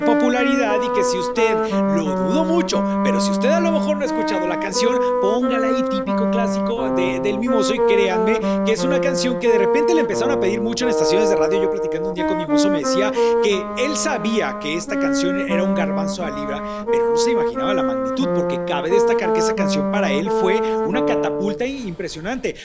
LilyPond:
\new Staff \with { instrumentName = "bassoon" } { \time 4/4 \tempo 4 = 89 d'8 cis'8 b4 a8 g8 fis4 | g2 dis'4 b4 | c'4 g4 c4 c'8 ais8 | a8 g8 f4 ais4 ais,4 |
dis2 dis'8 d'8 c'8 ais8 | gis2 cis'4 g4 | gis4 ais4 c'4 f4 | ais8 a8 g4 a4 d4 | }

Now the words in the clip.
popularidad y que si usted lo dudo mucho, pero si usted a lo mejor no ha escuchado la canción, póngala ahí, típico clásico de, del Mimoso y créanme que es una canción que de repente le empezaron a pedir mucho en estaciones de radio. Yo platicando un día con Mimoso me decía que él sabía que esta canción era un garbanzo a libra, pero no se imaginaba la magnitud porque cabe destacar que esa canción para él fue una catapulta impresionante.